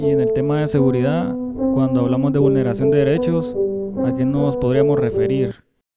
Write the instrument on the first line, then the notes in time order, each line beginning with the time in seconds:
tuba
0.00 A3
0.76 B3
1.58 C4
2.39 G3
2.80 A3
3.15 B3
3.54 G3
3.96 C4
4.36 B3
4.72 A3
5.12 G3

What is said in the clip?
Y en el tema de seguridad, cuando hablamos de vulneración de derechos, ¿a qué nos podríamos referir?